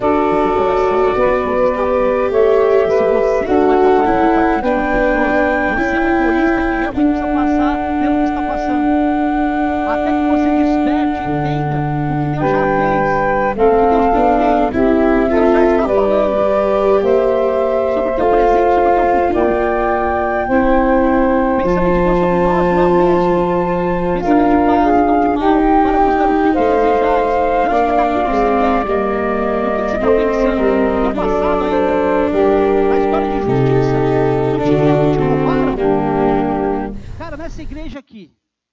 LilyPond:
<<
  \new Staff \with { instrumentName = "flute" } { \time 4/4 \tempo 4 = 52 d''2 e''4 fis''4 | g''2 fis''2~ | fis''2~ fis''8. g''4 f''16~ | f''8. e''4 d''4 e''4 f''16~ |
f''8. g''2 a''4~ a''16~ | a''4 f''4 g''4 f''4~ | f''4 dis''2 d''8 c''8 | ais'4 a'2 g'4 | }
  \new Staff \with { instrumentName = "saxophone" } { \time 4/4 a'4 b'4 cis''8 b'8 a'4 | b'4 a'2.~ | a'2~ a'8. b'4 a'16~ | a'8. g'8 a'8 b'4 c''4~ c''16~ |
c''8. d''4 c''2~ c''16~ | c''4 ais'8 gis'8 g'4 c''4 | d''2 c''8 ais'8 a'4 | g'2 fis'4 d'4 | }
  \new Staff \with { instrumentName = "viola" } { \time 4/4 fis'4. g'4. fis'8 e'8 | d'4 e'4 d'2~ | d'2.~ d'8. c'16~ | c'16 d'8 e'8 f'8 g'2 f'16~ |
f'4.~ f'16 e'4 f'4~ f'16~ | f'2 dis'2 | d'8 c'8 ais4 c'4 d'4~ | d'4 dis'4 d'8 c'8 ais4 | }
  \new Staff \with { instrumentName = "tuba" } { \time 4/4 d'8 cis'8 b4 a4 d'8 cis'8 | b4 cis'4 d'2~ | d'4.~ d'16 d4 g4 a16~ | a16 b8 c'4 g4 ais4 a16~ |
a8. ais4 c'4 f4~ f16~ | f4 d'4 dis'4 a4 | ais8 gis8 g4 a8 g8 fis4 | g4 c4 d4 g4 | }
>>